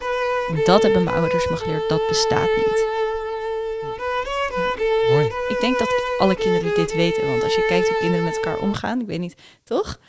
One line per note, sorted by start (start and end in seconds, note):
0.00 0.53 B4
0.56 1.06 A4
1.06 1.59 B4
1.59 3.98 A4
3.98 4.25 B4
4.25 4.50 C#5
4.50 4.77 B4
4.78 5.30 A4
5.30 6.36 B4
6.37 6.63 A4
6.63 6.89 G#4
6.89 8.75 A4